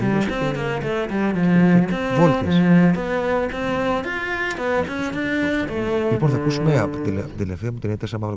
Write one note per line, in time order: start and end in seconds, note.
0.00 0.27 G3
0.29 0.54 C4
0.54 0.81 A#3
0.82 1.09 A3
1.10 1.34 G3
1.34 1.88 F3
1.91 2.44 C4
2.44 2.94 F3
2.94 3.48 B3
3.52 4.04 C4
4.04 4.57 F4
4.57 4.84 B3
4.87 5.13 C#4
5.13 5.67 D4
5.68 6.20 A3
6.20 7.28 D3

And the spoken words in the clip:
ήλιος και, και, και βόλτες. Μμ. Να ακούσουμε το δικό σου τραγούδι. Λοιπόν, θα ακούσουμε από την τελε- την τελευταία μου ταινία Τέσσερα Μαύρα